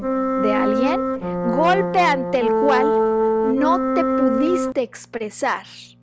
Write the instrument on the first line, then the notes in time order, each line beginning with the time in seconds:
bassoon
0.00 C4
1.20 F3
2.38 A3
3.55 C4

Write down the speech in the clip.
de alguien, golpe ante el cual no te pudiste expresar